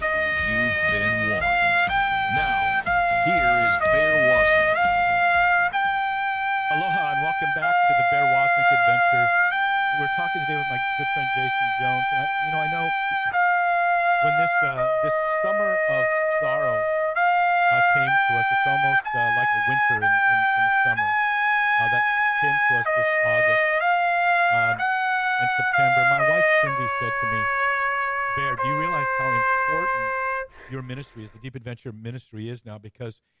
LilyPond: \new Staff \with { instrumentName = "trumpet" } { \time 4/4 \tempo 4 = 63 dis''4. f''8 g''4 f''4 | dis''4 f''4 g''2 | f''2 g''2~ | g''2 f''4. dis''8~ |
dis''2 f''4 g''4 | gis''4 g''4 gis''2 | dis''4 f''4 fis''4 f''8 dis''8 | cis''2 c''2 | }